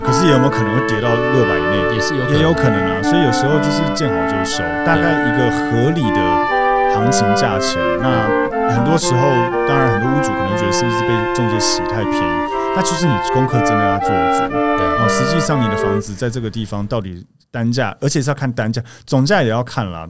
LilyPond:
<<
  \new Staff \with { instrumentName = "flute" } { \time 4/4 \tempo 4 = 120 a'8 b'8 cis''4 d''2~ | d''4 e''4 fis''4 e''4~ | e''4 fis''2. | a''4 g''4 f''4 e''8 d''8 |
c''4 f''8 g''8 a''4 g''4~ | g''4 a''2. | ais''2 a''4 f''4 | g''4 f''8 e''2~ e''8 | }
  \new Staff \with { instrumentName = "oboe" } { \time 4/4 e'4 a'2.~ | a'2. b'4 | a'1 | d''2 b'4 c''4 |
g'4 a'8 ais'8 c''4 d''4 | c''1 | d''4 c''2 d''4 | e''4 d''2 cis''4 | }
  \new Staff \with { instrumentName = "clarinet" } { \time 4/4 cis'8 d'8 e'4 fis'2~ | fis'4 cis'4 d'2 | cis'4 d'2. | f'4 g'2~ g'8 f'8 |
e'8 d'8 c'4 f'2 | e'4 f'2.~ | f'4 g'4 f'8 g'8 a'4 | ais'4 a'4 ais'4 a'8 g'8 | }
  \new Staff \with { instrumentName = "bassoon" } { \time 4/4 a2 d2~ | d4 a4 d'8 c'8 g4 | a4 d2. | d'4 b4 g4 c'4~ |
c'8 ais8 a8 g8 f4 ais4 | c'4 f4 f'4 dis'4 | d'4 e'4 f'4 d'4 | cis'4 d'4 g4 a4 | }
>>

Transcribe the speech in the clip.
可是也有没有可能会跌到六百以内？也是有也有可能啊。所以有时候就是见好就收，大概一个。合理的行情价钱，那很多时候，当然很多屋主可能觉得是不是被中介洗太便宜，那就是你功课真的要做足。对啊，哦，实际上你的房子在这个地方到底单价，而且是要看单价，总价也要看啦。